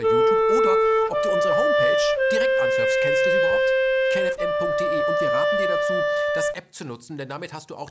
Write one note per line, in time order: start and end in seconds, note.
0.00 1.09 A4
1.11 2.16 D5
2.16 4.34 C5
4.37 6.54 D5